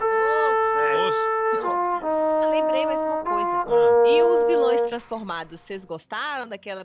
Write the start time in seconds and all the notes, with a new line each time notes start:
0.00 A4
1.63 F4
2.02 D#4
3.25 F4
3.69 A#3